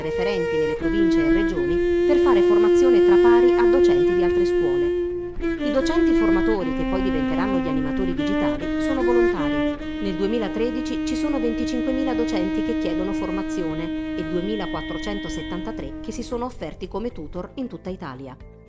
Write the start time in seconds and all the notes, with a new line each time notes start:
0.00 A#4
0.80 E4
1.55 F4
5.41 E4
5.58 D4
5.79 E4
6.59 C4
8.17 D4
8.61 D#4
8.99 F4
9.36 D4
9.80 D#4